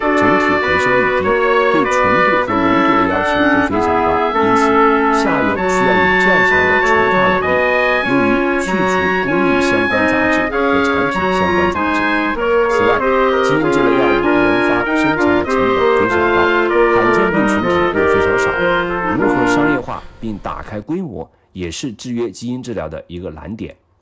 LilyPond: <<
  \new Staff \with { instrumentName = "oboe" } { \time 4/4 \tempo 4 = 97 d''2 cis''4 d''4 | e''4 fis''4 e''2~ | e''4 a''2. | gis''2 ais''4 gis''4~ |
gis''4 f''4 ais''4 gis''4 | ais'8 f''8 dis''4 f''8 g''8 gis''4 | g''8 f''8 dis''4 f''4 d''4 | dis''4 d''8 c''4. ais'4 | }
  \new Staff \with { instrumentName = "trumpet" } { \time 4/4 a'4 b'4 cis''4 b'4 | a'2 gis'4 a'4~ | a'8 b'8 cis''4. b'8 cis''4 | dis''4 cis''2. |
dis''4 cis''2 c''4 | cis''4 c''8 ais'8 gis'4 ais'4~ | ais'4 c''2 ais'4~ | ais'8 a'8 ais'4. a'8 f'4 | }
  \new Staff \with { instrumentName = "clarinet" } { \time 4/4 fis'1 | e'4 d'8 cis'8 b4 cis'4~ | cis'4 fis'2.~ | fis'4 f'4 fis'4 f'4 |
dis'4 gis'4 fis'8 f'8 dis'4 | ais'8 gis'8 g'4 f'2 | dis'8 f'8 g'4 f'2 | dis'8 f'8 g'4 f'8. dis'16 d'4 | }
  \new Staff \with { instrumentName = "bassoon" } { \time 4/4 d'4 b4 ais4 b4 | cis'4 d'4 e'4 a4~ | a8 gis8 fis4. gis8 a8 fis8 | b4 cis'4 fis4 cis'4 |
c'4 cis'4 fis4 gis4 | ais4 c'4 cis'4 d'4 | dis'8 d'8 c'8 ais8 a4 ais8 a8 | g8 f8 dis4 f4 ais,4 | }
>>